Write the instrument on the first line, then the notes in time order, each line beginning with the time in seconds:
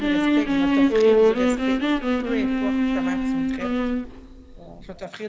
viola
0.00 D4
0.46 C#4
0.90 A3
1.34 B3
1.58 C4
1.80 D4
2.01 B3
2.25 C4
3.59 B3